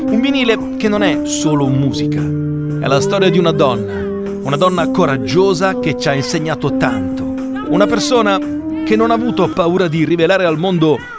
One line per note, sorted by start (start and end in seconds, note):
0.00 0.95 C4
0.96 1.91 D4
1.91 2.86 D3
2.86 4.77 G3
4.77 5.70 C4
5.70 6.65 B3
6.67 7.62 C4
7.66 8.58 D4
8.58 9.53 D#4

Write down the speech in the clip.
Un vinile che non è solo musica. È la storia di una donna una donna coraggiosa che ci ha insegnato tanto, una persona che non ha avuto paura di rivelare al mondo